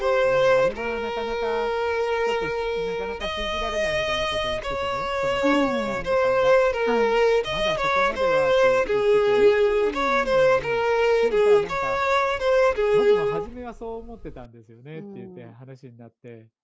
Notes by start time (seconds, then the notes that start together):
0.00 C5
0.75 A#4
3.20 D#5
4.63 C#5
6.04 C5
6.73 A#4
7.44 D#5
7.77 C#5
8.15 C5
8.87 G#4
9.94 C#5
10.25 C5
10.62 A#4
11.30 G#4
11.69 C#5
12.39 C5
12.75 G#4